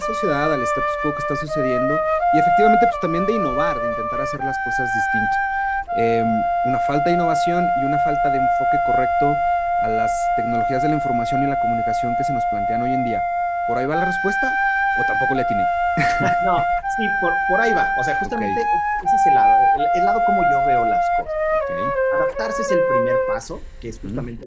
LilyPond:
\new Staff \with { instrumentName = "flute" } { \time 4/4 \tempo 4 = 82 d''2 dis''4 f''4 | d''2 g''2 | f''1~ | f''1~ |
f''2. g''4~ | g''4 f''2 g''4~ | g''4 gis''4 g''4 f''4~ | f''4 dis''8 cis''8 c''8 cis''8 c''4 | }